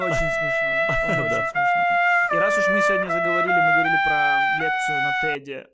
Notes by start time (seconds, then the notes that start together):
0.00 E5
1.54 F5
2.28 D5
3.08 E5
3.47 F5
3.84 G5
4.59 F#5